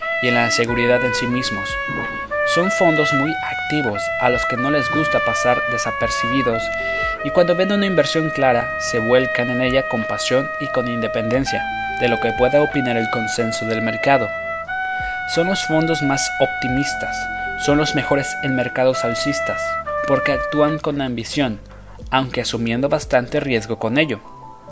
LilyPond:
\new Staff \with { instrumentName = "trumpet" } { \time 4/4 \tempo 4 = 92 e''4 b'4 cis''4. d''8 | e''4 fis''4 e''4 d''4~ | d''4 cis''4 e''4 dis''4~ | dis''1~ |
dis''4. g''2 fis''8~ | fis''8 e''2 fis''4.~ | fis''1~ | fis''4 e''4. d''4. | }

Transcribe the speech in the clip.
y en la seguridad en sí mismos. Son fondos muy activos a los que no les gusta pasar desapercibidos y cuando ven una inversión clara se vuelcan en ella con pasión y con independencia de lo que pueda opinar el consenso del mercado. Son los fondos más optimistas, son los mejores en mercados alcistas, porque actúan con ambición, aunque asumiendo bastante riesgo con ello.